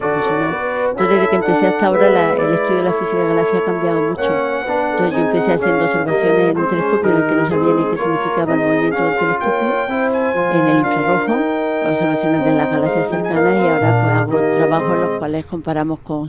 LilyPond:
<<
  \new Staff \with { instrumentName = "trumpet" } { \time 4/4 \tempo 4 = 126 d''2 e''4 fis''4 | e''4 d''4 cis''2~ | cis''8. fis''2 gis''8 fis''8 f''16~ | f''8. dis''4 c''4 ais'4 gis'16~ |
gis'8. cis''4 dis''4 f''4 g''16~ | g''4~ g''16 gis''4. f''4 g''16~ | g''2. f''8 g''16 gis''16 | f''2 dis''2 | }
  \new Staff \with { instrumentName = "horn" } { \time 4/4 a'4 b'4 a'2 | b'2 a'2~ | a'8. cis''4 b'8 a'8 gis'4~ gis'16~ | gis'8. ais'4 gis'4. g'8 dis'16~ |
dis'8. ais'4 gis'2 cis''16~ | cis''8. c''2 ais'4~ ais'16~ | ais'2 c''4. gis'8 | ais'4. gis'8 g'4 gis'4 | }
  \new Staff \with { instrumentName = "trombone" } { \time 4/4 fis'2 e'4 d'4 | b4 e'2.~ | e'8. cis'4 d'4 dis'4 cis'16~ | cis'8. ais4 c'8 cis'8 dis'4 c'16~ |
c'8. f'4 dis'4 cis'8 f'8.~ | f'8. e'4 f'2 dis'16~ | dis'1~ | dis'8 c'8 d'4 ais4 c'4 | }
  \new Staff \with { instrumentName = "tuba" } { \time 4/4 d'8 cis'8 b4 cis'4 d'4 | gis2 a2~ | a8. ais4 b4 c'4 cis'16~ | cis'8. g4 gis4 dis4 gis16~ |
gis8. ais4 c'4 cis'4 ais16~ | ais8. c'4 f4 d'4 dis'16~ | dis'2 c'4 gis8 f8 | ais4 ais,4 dis4 gis4 | }
>>